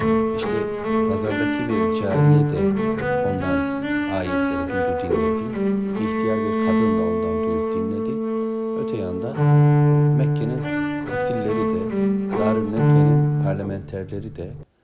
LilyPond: \new Staff \with { instrumentName = "double bass" } { \time 4/4 \tempo 4 = 141 a4 gis4 a4 d'4 | a4 d4 g8 a8 b4 | cis'4 d'4 cis'4 b4 | a4 g4 a2~ |
a1~ | a2 d2~ | d4 d'4 b4 a4 | g4 a4 d2 | }